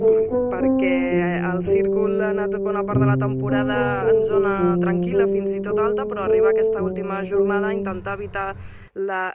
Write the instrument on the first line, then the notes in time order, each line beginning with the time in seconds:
tuba
0.00 A3
0.31 B3
0.59 C4
1.10 F3
1.65 G3
2.93 C3
3.49 C4
3.73 B3
4.01 A3
4.31 G3
4.57 F3
5.11 G3
5.68 G#3
6.24 A3
6.78 F#3
7.32 G3